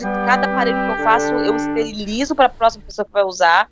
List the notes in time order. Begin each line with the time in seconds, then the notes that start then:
0.00 G3 B3 G4 B4
0.48 C4
0.96 D3 D4 A4